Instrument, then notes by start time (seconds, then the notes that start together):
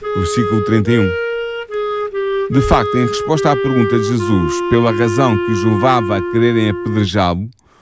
clarinet
0.02 G#4
0.84 A#4
1.68 G#4
2.11 G4
2.49 G#4
3.33 G4
4.16 F4